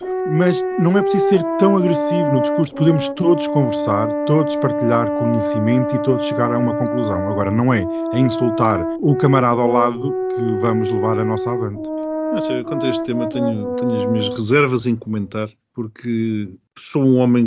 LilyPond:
\new Staff \with { instrumentName = "horn" } { \time 4/4 \tempo 4 = 133 fis'2 g'4 e'4 | d'2 cis'4 d'4~ | d'1~ | d'1~ |
d'4 e'2. | fis'4 b4 fis'2~ | fis'2 dis'2 | e'4 dis'8 cis'8 b2 | }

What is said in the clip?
Mas não é preciso ser tão agressivo no discurso. Podemos todos conversar, todos partilhar conhecimento e todos chegar a uma conclusão. Agora, não é a insultar o camarada ao lado que vamos levar a nossa avante. Quanto a este tema tenho, tenho as minhas reservas em comentar, porque sou um homem